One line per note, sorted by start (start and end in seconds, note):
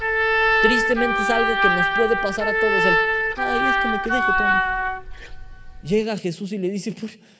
0.00 0.95 A4
0.95 2.39 G4
2.40 3.36 A4
3.36 4.08 G4
4.08 5.04 F#4